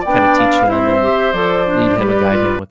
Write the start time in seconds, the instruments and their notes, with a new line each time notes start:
0.00 bassoon B3, oboe D5, flute G5
0.06 clarinet D4
0.37 flute F5
0.64 bassoon C4, clarinet E4, flute E5
0.70 oboe C5
1.01 clarinet G4
1.32 bassoon F3, clarinet A4, flute D5
1.66 clarinet D4
1.96 bassoon G3, clarinet G4, oboe B4
2.30 clarinet F4